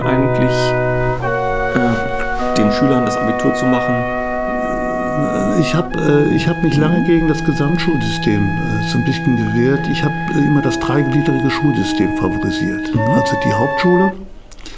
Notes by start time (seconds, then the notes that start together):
0.00 B2 D#4 F#4 B4
1.19 A#3 F#4 C#5 F#5
2.36 B3 B4 D#5
5.88 E3 E4 G#5
10.60 E4
11.80 D#4
12.93 C#4 C#5 A5